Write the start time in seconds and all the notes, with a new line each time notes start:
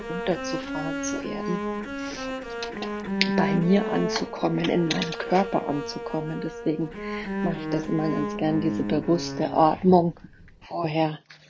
0.00 A#3
0.34 C4
0.64 C#4
1.24 G#3
1.84 C#4
2.15 C4
2.42 A#3
2.74 G#3
3.07 G3
3.62 A3
4.21 A#3
6.94 G#3
7.25 G3
7.54 D#3
7.85 G#3
8.42 G#2
9.02 C#3